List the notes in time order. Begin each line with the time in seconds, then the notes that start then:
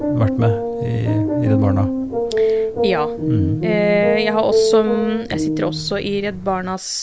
0.00 D4
0.19 C4
0.39 A#3
1.05 D#4
1.28 D4
1.44 C4
2.12 A#3
2.31 A3
2.75 A#3
3.18 D#3
3.60 F3
4.02 A#3
4.48 A3
4.86 A#3
5.30 D#3